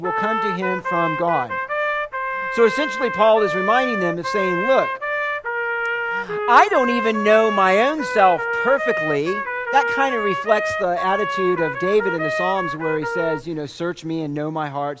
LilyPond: \new Staff \with { instrumentName = "trumpet" } { \time 4/4 \tempo 4 = 143 a'4. b'8 c''4 b'8 c''8 | d''4 c''2. | d''2 c''2 | d''4 ais'2 gis'4 |
c''4 cis''2 b'4 | ais'4 dis''4 cis''8 b'8 ais'4 | cis''4 dis''4 cis''4. b'8 | cis''8 ais'8 dis''4 cis''8 b'8 ais'4 | }